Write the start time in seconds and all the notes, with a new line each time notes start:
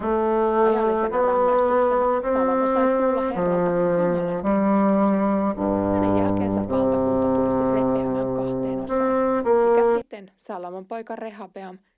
0.00 A3
1.11 B3
2.22 C4
3.34 F3
4.42 G3
5.56 G2
6.67 C3
8.87 C4
9.43 A#3